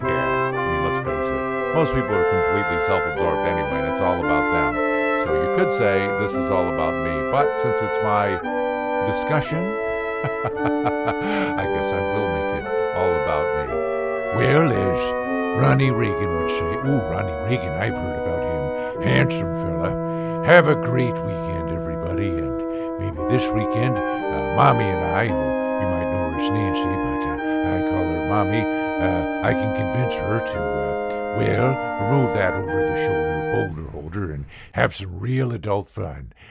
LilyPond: <<
  \new Staff \with { instrumentName = "trumpet" } { \time 4/4 \tempo 4 = 57 c''8 d''8 e''4 f''4 g''4 | f''8 e''8 f''4 e''4 fis''4 | g''4 e''4 fis''4 g''4 | fis''4 e''4 dis''4 cis''4 |
fis''2 gis''2~ | gis''2~ gis''8. g''4~ g''16 | gis''2 g''2~ | g''4 f''2 g''4 | }
  \new Staff \with { instrumentName = "horn" } { \time 4/4 g'4 c''2 b'4 | a'8 c''4 b'8 c''2 | b'4 a'2 b'4 | c''4 cis''4 b'8 a'8 gis'4 |
cis''4 b'2.~ | b'2 c''4 ais'4 | c''4 ais'2. | c''2 ais'2 | }
  \new Staff \with { instrumentName = "trombone" } { \time 4/4 e'8 f'8 g'4 a'4 d'8 e'8 | f'8 a'8 g'2 a'4 | d'4 e'4 d'2 | a'4 g'8 fis'4. e'4~ |
e'4 dis'4 e'2~ | e'2 fis'4 d'4 | dis'4 f'4 dis'2~ | dis'2 d'4 ais4 | }
  \new Staff \with { instrumentName = "tuba" } { \time 4/4 c4 c'8 b8 a4 g8 c'8 | d'4 g4 c'4 a4 | b4 cis'4 d'4 g4 | a4 ais4 b8 c'8 cis'8 b8 |
ais4 b4 e2~ | e4 e'4 dis'4 g4 | c'4 d'4 dis'4. d'8 | c'8 ais8 gis4 ais4 dis4 | }
>>